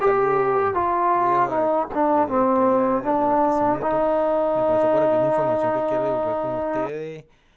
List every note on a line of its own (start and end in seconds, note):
0.00 0.74 G4
0.74 1.49 F4
1.49 1.87 D#4
1.94 2.28 D4
2.28 3.03 C4
3.03 3.80 D4
3.82 6.90 D#4